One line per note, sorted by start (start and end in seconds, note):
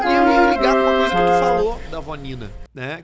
0.00 0.57 C#4
0.00 0.57 F4
0.00 0.25 G#4
0.00 0.56 F5
0.25 0.52 A#4
0.54 1.11 C4
0.54 1.11 G4
0.54 1.63 C5
0.54 1.09 E5
1.09 1.66 F3
1.09 1.65 G#4
1.09 1.63 F5